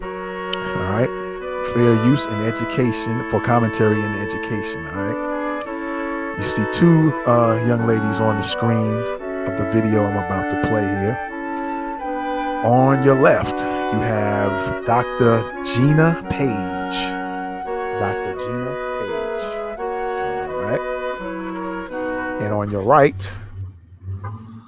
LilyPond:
<<
  \new Staff \with { instrumentName = "flute" } { \time 4/4 \tempo 4 = 85 cis''2 d''4 e''4 | cis''2. d''4 | cis''4 b'2 a'4 | d''4 e''4 fis''4. g''8 |
a''4 g''4 fis''8 e''8 fis''4 | e''4 gis''2 fis''4~ | fis''2 dis''4 e''4 | fis''4 dis''4 cis''4 b'4 | }
  \new Staff \with { instrumentName = "oboe" } { \time 4/4 ais'2 b'2 | a'2.~ a'8 gis'8 | a'2~ a'8 gis'8 fis'4~ | fis'8 b'8 a'2.~ |
a'4 b'4 a'4 b'4 | ais'4 dis''4 cis''8 gis'8 ais'4~ | ais'4 cis''4 b'2 | cis''4 b'4. ais'8 fis'4 | }
  \new Staff \with { instrumentName = "clarinet" } { \time 4/4 fis'2. e'4~ | e'2. d'4 | e'4 fis'4 e'8. d'16 cis'4 | b8 g'8 fis'8 e'8 d'2 |
e'4 d'4 e'4 fis'4~ | fis'2 f'4 cis'4~ | cis'4 fis'2 gis'4 | fis'2 e'4 dis'4 | }
  \new Staff \with { instrumentName = "bassoon" } { \time 4/4 fis2 b8 a8 gis4 | a2. b4 | cis'4 dis'4 e'8 e8 fis4 | b4 cis'4 d'2 |
cis'4 b4 cis'4 d'4 | cis'4 b4 cis'4 fis4~ | fis4 ais4 b4 ais8 gis8 | ais4 b4 fis4 b,4 | }
>>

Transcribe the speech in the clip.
All right. Fair use and education for commentary and education. All right. You see two uh, young ladies on the screen of the video I'm about to play here. On your left, you have Dr. Gina Page. Dr. Gina Page. All right. And on your right,